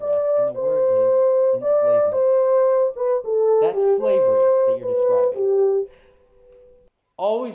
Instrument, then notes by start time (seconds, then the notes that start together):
horn
0.00 D5
0.54 C5
1.61 D5
2.12 C5
2.96 B4
3.24 A4
3.73 G4
4.00 C5
4.81 B4
5.34 G4